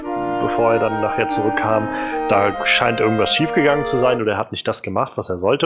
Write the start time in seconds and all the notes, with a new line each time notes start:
0.00 D4 F4 A#4 F5
0.86 D#4 G5
1.28 D4
1.67 C4 D#5 G#5
2.10 A#3 G5
2.52 G#3 C5 F5
3.36 A#3 A#4 D5
3.79 G#4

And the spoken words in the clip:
bevor er dann nachher zurückkam. Da scheint irgendwas schiefgegangen zu sein oder er hat nicht das gemacht, was er sollte